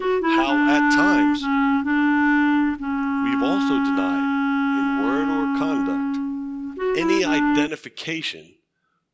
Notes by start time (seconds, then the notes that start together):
0.00 F#4
0.21 E4
0.46 D4
1.39 C#4
1.83 D4
2.79 C#4
6.76 F#4
6.98 E4
7.21 D4